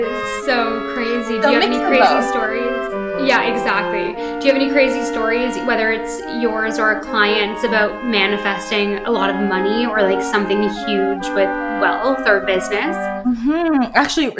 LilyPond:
<<
  \new Staff \with { instrumentName = "flute" } { \time 4/4 \tempo 4 = 145 dis''4 e''2. | f''4 g''4 e''4 d''4 | g''4 a''4 f''2~ | f''2. g''4~ |
g''4 gis''4 ais''4 gis''4~ | gis''2 f''8 fis''8 gis''4 | fis''4 gis''4 f''4 g''4 | f''4 dis''2 d''4 | }
  \new Staff \with { instrumentName = "oboe" } { \time 4/4 c''4 cis''2. | d''2 c''4 b'4 | c''2 ais'2~ | ais'1~ |
ais'4 c''4 cis''4 c''4~ | c''2 gis'2 | ais'4 c''4 gis'4 g'4~ | g'2 fis'4 g'4 | }
  \new Staff \with { instrumentName = "clarinet" } { \time 4/4 gis'2. a'4~ | a'4 g'2.~ | g'4 f'4 d'2~ | d'2. dis'4~ |
dis'1~ | dis'2 cis'4 dis'4 | cis'4 dis'4 cis'4 d'4~ | d'4 c'4 a4 b4 | }
  \new Staff \with { instrumentName = "bassoon" } { \time 4/4 gis4 cis'2 a4 | d'4 b4 c'4 g8 f8 | e4 f4 ais2~ | ais2. dis'4 |
d'4 c'8 ais8 gis8 g8 gis4~ | gis2 cis'4 c'4 | ais4 gis4 cis'4 b4~ | b4 c'2 g4 | }
>>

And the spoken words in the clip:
is so crazy. Do you have any crazy stories? Yeah, exactly. Do you have any crazy stories, whether it's yours or a client's, about manifesting a lot of money or like something huge with wealth or business? Mm-hmm. Actually,